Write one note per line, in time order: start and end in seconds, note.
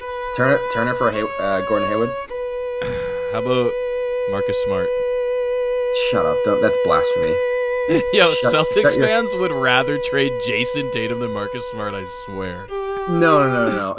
0.00 1.12 B4
1.12 2.28 C#5
2.29 12.68 B4
12.68 13.83 G4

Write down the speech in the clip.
Turner Turner for Hay- uh, Gordon Hayward. How about Marcus Smart? Shut up! Don't. That's blasphemy. Yo, shut, Celtics shut your... fans would rather trade Jayson Tatum than Marcus Smart. I swear. No, no, no, no.